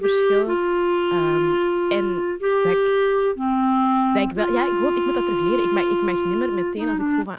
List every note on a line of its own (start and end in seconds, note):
0.00 0.45 G4
0.45 2.39 F4
2.39 3.35 G4
3.35 4.32 C4
4.35 6.76 F4
6.76 6.98 D#4
6.98 7.22 D4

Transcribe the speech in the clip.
verschillen. Ehm, en dat ik, dat ik wel... Ja, gewoon, ik moet dat terug leren. Ik mag, ik mag niet meer meteen als ik voel van...